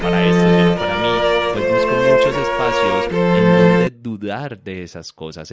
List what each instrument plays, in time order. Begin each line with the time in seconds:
0.00 cello F3, viola F4, violin A4 D#5
0.76 cello A#3, violin A#4 D5
1.54 cello A3, violin C5
1.61 violin C5
2.30 violin A#4 C#5
2.37 cello A#3
3.10 cello F3, violin A4 C5